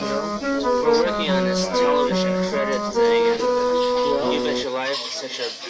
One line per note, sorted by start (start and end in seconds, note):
0.00 0.39 G#3
0.40 0.61 C#4
0.62 0.83 B3
0.83 1.04 A#3
1.04 1.25 G#3
1.26 1.68 F#3
1.71 2.09 B3
2.09 2.50 F#3
2.50 2.92 G#3
2.93 3.35 A#3
3.39 4.19 B3
4.19 4.61 B2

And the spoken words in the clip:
You know? we're working on this television credit thing, and Well, You Bet Your Life is such a